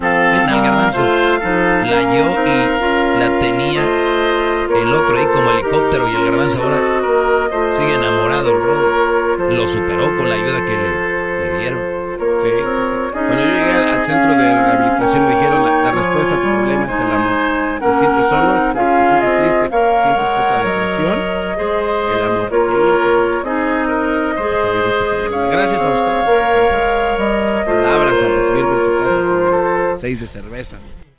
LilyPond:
<<
  \new Staff \with { instrumentName = "flute" } { \time 4/4 \tempo 4 = 64 f''1 | dis''4 cis''8 c''8 ais'4 dis''4~ | dis''4 cis''4 c''2~ | c''4 cis''4 dis''4 f''4 |
g''4 gis''2 fis''4 | f''8 dis''8 f''8 fis''8 dis''2 | cis''4 dis''2 f''4~ | f''4 dis''4 cis''4 c''4 | }
  \new Staff \with { instrumentName = "oboe" } { \time 4/4 a'8 ais'8 c''8 a'8 ais'2 | c''4 ais'8 a'8 ais'4 a'8 ais'8 | c''4 ais'4 a'2~ | a'4 ais'4 gis'2 |
cis''2 c''4 ais'4 | gis'4 cis''2 c''4 | ais'4 gis'8 ais'8 c''4 cis''4~ | cis''4. c''4 ais'4 a'8 | }
  \new Staff \with { instrumentName = "clarinet" } { \time 4/4 c'4 f'8 dis'8 cis'8 dis'8 f'4~ | f'2 g'8 f'8 fis'4 | f'1~ | f'2 dis'4 cis'4~ |
cis'8 dis'8 f'4 dis'4 cis'8 dis'8 | f'4 ais'2 gis'4 | f'4 dis'4 gis'2 | ais'4. f'2~ f'8 | }
  \new Staff \with { instrumentName = "bassoon" } { \time 4/4 f8 g8 a8 f8 ais8 c'8 cis'4 | a4 ais4 dis'8 cis'8 c'8 ais8 | a4 ais4 f2~ | f4 ais8 c'8 cis'8 c'8 cis'8 c'8 |
ais4 f8 g8 gis4 ais8 c'8 | cis'8 c'8 ais8 gis8 fis4 gis4 | ais4 c'4 gis4 cis'8 c'8 | ais8 gis8 g8 a8 ais4 f4 | }
>>